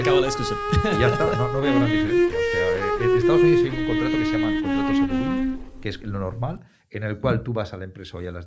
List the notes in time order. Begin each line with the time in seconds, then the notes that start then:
0.00 F#4
0.25 G#4
1.63 C#4
1.84 D#4
2.08 F4
2.32 A#4
2.79 G#4
3.00 F#4
3.21 F4
3.72 D#4
4.63 C#4
5.08 C4